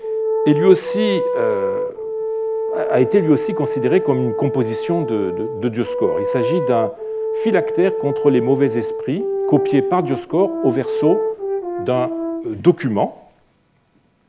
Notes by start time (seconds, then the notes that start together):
0.00 A4
0.82 B4
1.94 A4
5.82 B4
6.96 A4
9.14 G4
9.96 F4
10.29 E4
10.82 A4
11.38 G4
11.62 F4
11.92 E4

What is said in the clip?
lui aussi, euh, a été lui aussi considéré comme une composition de, de Dioscore. Il s'agit d'un phylactère contre les mauvais esprits, copié par Dioscore au verso d'un euh, document.